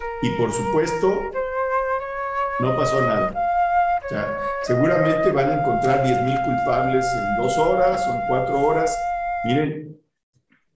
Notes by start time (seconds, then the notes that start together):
0.00 A#4
1.33 C5
1.99 C#5
2.63 D#5
3.34 F5
4.02 C#5
4.66 D#5
5.34 F5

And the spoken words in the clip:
Y por supuesto, no pasó nada. O sea, seguramente van a encontrar 10 mil culpables en dos horas o en cuatro horas. Miren,